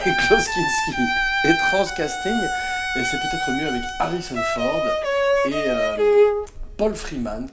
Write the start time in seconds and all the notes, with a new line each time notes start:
0.00 G5
0.46 A5
0.91 G5
1.85 F#5
4.35 E5
4.58 D#5
5.03 C#5
5.51 D#5
5.97 G#4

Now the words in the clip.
et Klaus Kinski étrange casting, et c'est peut-être mieux avec Harrison Ford et euh, Paul Freeman,